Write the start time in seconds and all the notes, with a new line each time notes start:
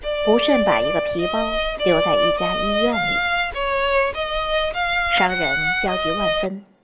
0.03 D5
1.18 D#5
1.79 D5
2.37 D#5
2.92 F5
3.54 C#5
4.14 D#5
4.73 F5
5.29 F#5
5.87 D#5